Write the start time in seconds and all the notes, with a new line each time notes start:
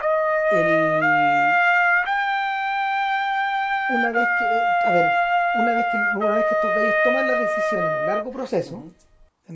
0.00 D#5
1.01 F5
2.05 G5
4.13 F5
6.20 D#5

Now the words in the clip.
El, una vez que, a ver, una vez que, una vez que estos gallos toman la decisión en un largo proceso, en